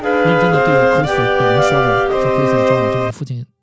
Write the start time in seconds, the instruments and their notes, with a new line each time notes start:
0.00 double bass D4, clarinet G#4 F5, violin B4
0.53 double bass C4, violin C5
1.03 double bass B3, clarinet G4 G5, violin D5
1.57 clarinet F5
2.08 double bass C4, violin C5, clarinet D#5